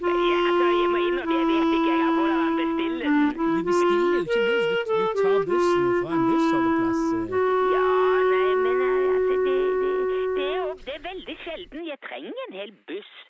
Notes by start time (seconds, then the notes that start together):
0.00 F4
1.22 E4
3.01 D4
3.34 E4
3.63 F4
4.26 A#4
4.86 A4
5.14 G4
5.46 F4
6.07 E4
7.28 F#4